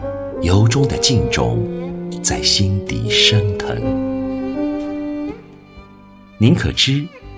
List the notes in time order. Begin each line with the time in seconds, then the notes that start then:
0.01 C#4
0.34 C4
0.77 A#3
1.52 F3
2.29 F#3
3.03 G#3
3.80 C4
4.54 D4